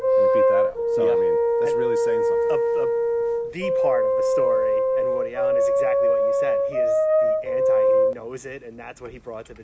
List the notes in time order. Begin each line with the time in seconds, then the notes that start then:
0.00 C5
0.75 A#4
3.60 C5
5.34 C#5
6.72 D#5
7.44 C5